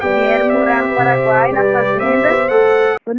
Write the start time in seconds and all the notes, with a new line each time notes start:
0.00 B3 G4 D5 G5
0.49 C4 E5
0.75 C5
0.88 B4
0.97 C3 C5
1.50 G3 B4 D5
1.97 C4 C5 E5
2.27 B3
2.48 A3 A4 F#5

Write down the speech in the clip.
vieram morar no Paraguai, na fazenda, quando